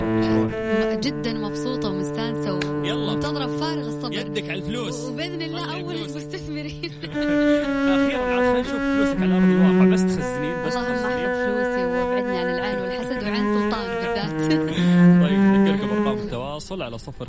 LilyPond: \new Staff \with { instrumentName = "cello" } { \time 4/4 \tempo 4 = 118 a,4 a4 d2~ | d1~ | d1~ | d2 d'4 cis'4 |
b4 cis'4 fis2 | b1~ | b2 gis4 ais4 | dis4 f4 g4 gis4 | }